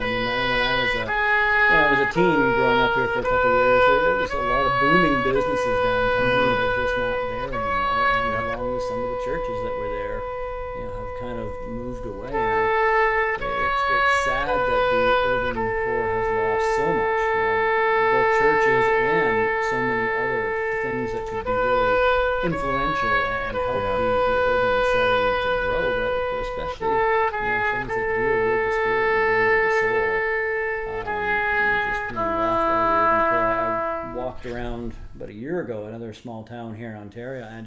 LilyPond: \new Staff \with { instrumentName = "oboe" } { \time 4/4 \tempo 4 = 56 b'4 gis'4 ais'4 b'4 | cis''4 b'2 cis''4 | b'2.~ b'8 a'8~ | a'8 cis''4 b'4 a'4.~ |
a'1 | b'4 cis''4 b'2~ | b'4 a'8 gis'8 a'2~ | a'4 gis'4 e'2 | }